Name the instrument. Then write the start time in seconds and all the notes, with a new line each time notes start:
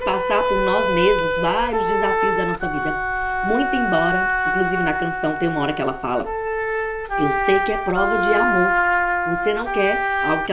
oboe
0.00 B4
1.71 A4
2.60 F#4
6.24 A4
7.09 G4
7.93 F4
9.64 G4